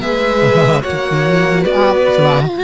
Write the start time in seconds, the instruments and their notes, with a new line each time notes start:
0.00 cello G#3, viola G#4, violin B4 E5
0.81 cello A#3, viola F#4, violin C#5 F#5
1.61 cello B3, violin B4 D5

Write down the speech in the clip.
嗯，pick me me me up 是吧？